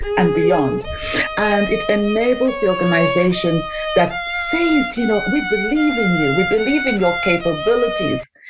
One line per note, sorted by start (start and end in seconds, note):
0.02 0.84 G#4
0.84 2.47 D#5
2.47 3.30 C#5
3.31 4.10 D#5
4.10 4.92 F5
4.96 5.75 F#5
5.75 6.57 F5
6.57 6.98 F#5
7.00 7.40 F5
7.40 8.22 D#5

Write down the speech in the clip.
and beyond. And it enables the organization that says, you know, we believe in you, we believe in your capabilities.